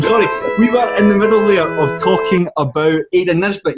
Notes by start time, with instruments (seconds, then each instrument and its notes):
0.00 tuba A3, trombone E4, horn A4, trumpet C5
0.40 tuba G#3, horn B4, trumpet E5
0.60 horn A4
0.79 horn B4, trumpet D5
1.20 tuba A3, horn A4, trumpet C5
1.59 tuba E3, horn G#4, trumpet B4
1.99 tuba A3, horn A4, trumpet C5